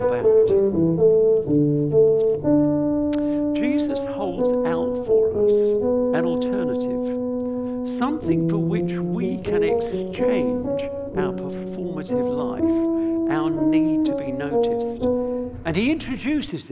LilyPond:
\new Staff \with { instrumentName = "tuba" } { \time 4/4 \tempo 4 = 124 b8 a8 g8 e8 a4 d4 | a4 d'2. | cis'4 b4. a8 gis4 | b1~ |
b4 e4 f4 fis8 gis8 | ais8 fis8 b4 cis'4 fis4~ | fis4 b4 e'2 | dis'4 cis'4 ais4 b4 | }